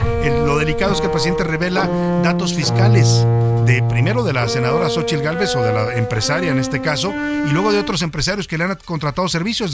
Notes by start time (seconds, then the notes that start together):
0.00 A#3
0.88 D#3
1.80 F3
2.64 A#2
4.43 A#3
5.29 B3
6.18 C4
7.05 D4